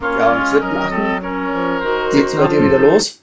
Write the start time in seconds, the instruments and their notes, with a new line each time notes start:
0.00 bassoon A#3, clarinet C#4, oboe F4, flute C#5
0.30 bassoon G#3
0.60 bassoon F#3, oboe A#4, flute D#5
0.90 clarinet C4, oboe A4
1.21 clarinet C#4, oboe A#4, flute C#5
1.53 bassoon F3
1.79 bassoon D#3, clarinet F#4, flute C5
2.42 bassoon F3, clarinet F4, oboe A4
2.72 clarinet D#4